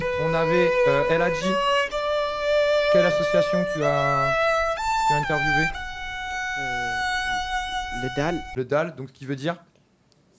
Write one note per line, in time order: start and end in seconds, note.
0.00 1.41 B4
1.41 1.88 C#5
1.90 3.81 D5
3.81 4.76 E5
4.76 5.23 A5
5.23 5.71 G5
5.74 8.55 F#5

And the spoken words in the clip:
on avait euh. Quelle association tu as, tu as interviewé Euh, le DAL. Le DAL, donc ce qui veut dire